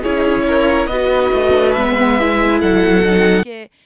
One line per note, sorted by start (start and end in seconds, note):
0.00 0.86 C#4
0.00 0.89 E4
0.00 0.43 G#4
0.00 0.87 C#5
0.46 0.89 A#4
0.86 1.29 B3
0.86 1.77 F#4
0.86 2.59 B4
0.86 1.72 D#5
1.33 1.76 A3
1.73 2.62 G#3
1.73 2.19 B3
1.73 2.58 E5
2.19 3.03 E4
2.59 3.43 F#3
2.59 3.43 A4
2.59 3.43 F#5
3.03 3.43 D#4